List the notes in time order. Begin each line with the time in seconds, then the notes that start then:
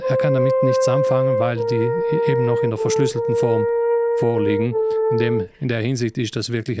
0.00 C5
1.56 A#4
2.76 A4
3.14 A#4
4.71 A4